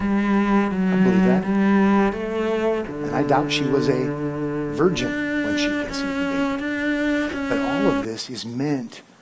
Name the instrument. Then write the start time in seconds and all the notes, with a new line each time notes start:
cello
0.00 G3
0.71 F#3
1.43 G3
2.12 A3
2.87 D3
4.98 D4
5.89 C#4
6.59 D4
7.32 C#4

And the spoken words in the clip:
I believe that. And I doubt she was a virgin when she conceived the baby. But all of this is meant